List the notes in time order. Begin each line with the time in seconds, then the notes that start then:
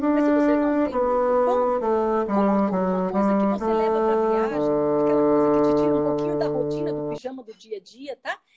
0.00 D4
0.91 B3
1.80 A3
2.27 G3
2.70 F#3
3.12 G3
3.59 A3
4.49 D3